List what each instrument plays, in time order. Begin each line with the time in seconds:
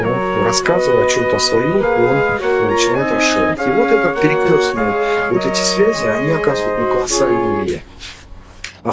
0.00 bassoon F#3, viola F#4, flute A#4, trumpet C#5
0.62 bassoon B3, flute B4, trumpet D#5
1.78 bassoon A#3, viola G#4, trumpet F5
2.10 bassoon G#3
2.38 bassoon A#3, viola F#4, flute C#5, trumpet F#5
2.68 viola F4, trumpet A#5
2.95 bassoon C4, viola D#4, flute D#5, trumpet G#5
3.55 bassoon C#4, viola G#4, flute C#5, trumpet F5
4.14 bassoon A#3, viola F#4, trumpet F#5
4.74 bassoon G#3, viola G#4, trumpet F5
5.31 bassoon F#3, viola A#4, trumpet D#5
5.93 bassoon G#3, viola G#4
6.47 bassoon G#2, flute C5
6.77 viola F#4
7.08 bassoon C#3, viola F4, flute G#4, trumpet C#5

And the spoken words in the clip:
он ну, рассказывая о чем-то своем, он ну, начинает расширять. И вот это перекрестные вот эти связи, они оказывают ну, колоссальное влияние а